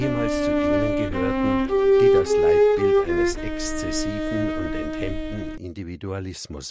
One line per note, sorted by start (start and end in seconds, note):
0.00 1.11 D4
1.12 1.68 C4
1.68 2.24 G4
2.25 2.77 G#4
2.77 3.05 G4
3.06 3.33 F4
3.35 5.58 D#4